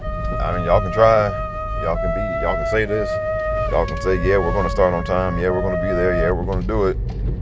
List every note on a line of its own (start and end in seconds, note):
0.00 1.93 D#5
1.93 2.80 E5
2.85 3.68 D#5
3.68 5.42 C#5
5.45 6.32 D#5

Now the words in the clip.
I mean, y'all can try. Y'all can be. Y'all can say this. Y'all can say, yeah, we're going to start on time. Yeah, we're going to be there. Yeah, we're going to do it.